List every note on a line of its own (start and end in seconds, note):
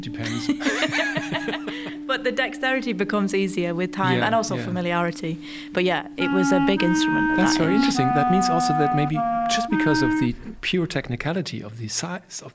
0.00 6.17 D4
6.17 6.75 C#4
6.75 7.62 D#4
7.62 7.92 C#4
7.93 9.11 B3
9.13 9.68 A#3
9.68 10.27 D#4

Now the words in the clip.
Depends. But the dexterity becomes easier with time Yeah, and also yeah. familiarity. But yeah, it was a big instrument. At That's that very age. interesting. That means also that maybe just because of the pure technicality of the size of